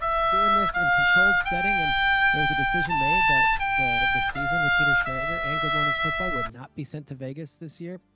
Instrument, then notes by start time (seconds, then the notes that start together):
oboe
0.00 E5
0.73 F5
1.44 G5
2.88 A5
3.59 G5
4.34 F5
5.04 E5